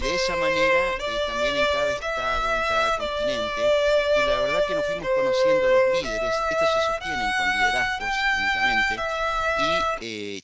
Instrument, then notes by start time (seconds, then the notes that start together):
violin
0.01 C5
0.99 D5
2.01 E5
2.99 D5
5.03 C5
6.04 E5
7.00 F#5
8.00 G5
8.97 E5